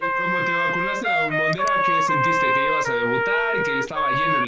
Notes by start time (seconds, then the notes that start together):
0.01 C5
1.04 F5
1.30 D#5
1.57 C#5
2.08 C5
2.84 A#4
3.94 C#5